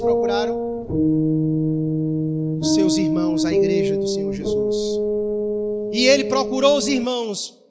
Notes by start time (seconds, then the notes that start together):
0.00 A#3
0.89 D#3
2.61 D#4
3.50 G3
4.43 G#3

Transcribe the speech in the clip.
procuraram? Os seus irmãos, a igreja do Senhor Jesus. E ele procurou os irmãos,